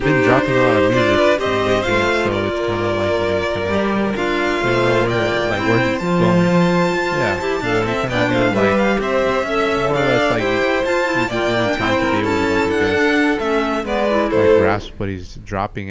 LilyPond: <<
  \new Staff \with { instrumentName = "violin" } { \time 4/4 \tempo 4 = 130 c''2 d''4 dis''4 | f''4 d''2.~ | d''4 f''2 g''4~ | g''4 a''2.~ |
a''4. g''8 f''8 e''8 f''8 e''8~ | e''4. f''4 g''4 a''8~ | a''8 g''2 a''4 fis''8~ | fis''4 e''4 d''4 c''4 | }
  \new Staff \with { instrumentName = "violin" } { \time 4/4 g'4 c''4. b'8 c''4~ | c''4 ais'2.~ | ais'2 c''4 d''4 | c''1~ |
c''8 f''8 e''8 d''8 c''8 b'4 c''8~ | c''8 e''4 d''4 c''4.~ | c''8 d''4 c''8 ais'8 a'4.~ | a'2 b'4 a'4 | }
  \new Staff \with { instrumentName = "clarinet" } { \time 4/4 dis'4 g'4 f'4 g'4 | f'1 | g'4 f'2. | e'4 f'2. |
g'8 a'4 d'4 g'4.~ | g'8 a'2 g'4 f'8 | e'8 f'8 e'16 d'16 e'2~ e'8 | d'4 cis'4 b8 e'4. | }
  \new Staff \with { instrumentName = "cello" } { \time 4/4 c'8 d'8 dis'4 d'4 c'4 | a4 ais2. | g4 d'4 a4 ais4 | c'4 f2 f'4 |
e'8 d'8 c'8 b8 a8 g4 c'8~ | c'8 cis'4 d'4 e'4 f'8~ | f'8 ais4 c'4 cis'4 d'8~ | d'4 a4 gis4 a4 | }
>>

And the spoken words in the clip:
been dropping a lot of music lately, and so it's kind of like you know you kind of have to like you don't know where like where he's going. Yeah, well, you kind of need to like, was more or less like you need to you need time to be able to like I guess, like grasp what he's dropping,